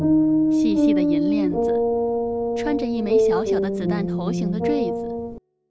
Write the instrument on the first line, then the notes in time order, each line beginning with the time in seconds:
tuba
0.00 D#4
0.74 D4
1.53 A#3
3.07 A3
3.45 G3
3.83 F3
4.59 A#3